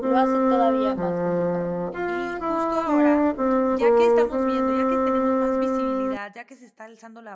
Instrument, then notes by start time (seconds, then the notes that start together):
bassoon
0.00 C4
0.96 F3
1.93 F4
2.40 E4
2.86 D4
3.37 C4
3.79 A#3
4.30 C4